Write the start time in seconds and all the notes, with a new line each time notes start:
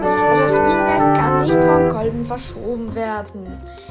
0.00 F#3 D4 A4 D5
0.26 D3
0.47 G3 B4
0.76 G4
0.97 D3 A4
1.22 C4 F#4
1.44 E3 B3 E4 G4